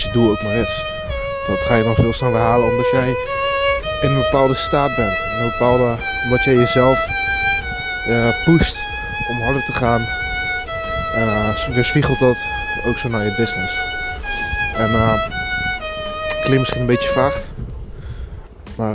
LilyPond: \new Staff \with { instrumentName = "violin" } { \time 4/4 \tempo 4 = 110 dis''2 cis''2 | b'2 cis''4 dis''4 | e''2. g''4 | e''4 g''4 fis''2 |
gis''2 fis''4. e''8~ | e''4. fis''8 gis''2 | fis''2 gis''4 e''4 | fis''4 dis''2 cis''4 | }